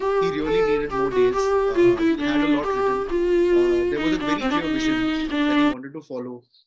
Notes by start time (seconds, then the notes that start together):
0.00 G4
0.45 A4
0.90 G4
1.11 F#4
1.32 G4
1.74 F4
1.98 E4
2.18 D4
2.63 G4
3.09 F4
3.95 D#4
4.20 D4
4.40 C4
4.50 D4
4.61 D#4
5.31 D4